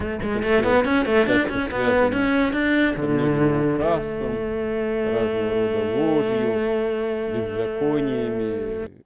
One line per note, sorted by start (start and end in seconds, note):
0.00 0.19 A3
0.22 0.42 G#3
0.42 0.63 A3
0.63 0.84 B3
0.85 1.05 C#4
1.05 1.26 A3
1.26 1.47 D4
1.48 1.69 C#4
1.71 2.12 B3
2.12 2.52 C#4
2.52 2.94 D4
2.96 3.80 D3
3.81 8.87 A3